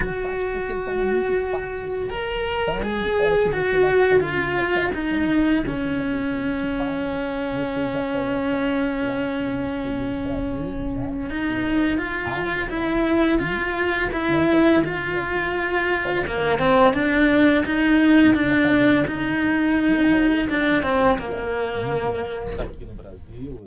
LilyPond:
\new Staff \with { instrumentName = "cello" } { \time 4/4 \tempo 4 = 85 fis'2. ais'4 | gis'4 fis'4 f'4 dis'4 | cis'1~ | cis'1 |
dis'4 f'4 e'4 f'4 | e'4 f'2 ais8 c'8 | d'4 dis'4 d'4 dis'4~ | dis'4 d'8 c'8 ais2 | }